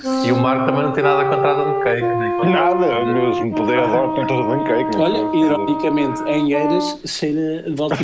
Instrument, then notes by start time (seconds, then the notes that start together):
saxophone
0.00 C4
0.97 G4
1.95 F4
3.47 D#4
6.48 D4